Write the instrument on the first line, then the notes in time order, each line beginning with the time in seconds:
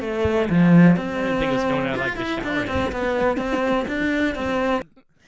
cello
0.00 A3
0.49 F3
0.96 C4
1.96 F4
2.16 E4
2.43 D4
2.67 C4
2.91 B3
3.37 C4
3.87 D4
4.35 C4